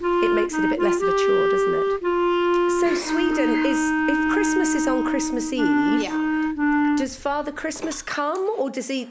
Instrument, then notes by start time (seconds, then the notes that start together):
clarinet
0.00 F4
0.49 D#4
0.76 F4
0.99 G4
2.01 F4
3.04 D#4
5.54 D4
6.05 D#4
6.54 D4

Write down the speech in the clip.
it makes it a bit less of a chore, doesn't it? So Sweden is if Christmas is on Christmas Eve, Yeah. does Father Christmas come, or does he?